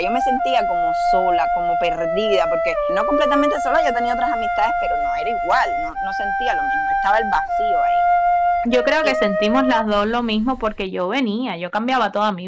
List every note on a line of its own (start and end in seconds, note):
0.00 0.19 F5
0.19 0.38 G5
0.38 1.96 F5
1.96 2.75 E5
2.75 3.54 D5
3.54 5.91 F5
5.94 7.47 G5
7.47 8.66 F5
8.69 9.87 D#5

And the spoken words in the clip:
Yo me sentía como sola, como perdida, porque no completamente sola, yo tenía otras amistades, pero no era igual, no, no sentía lo mismo, estaba el vacío ahí. Yo creo que sentimos las dos lo mismo porque yo venía, yo cambiaba toda mi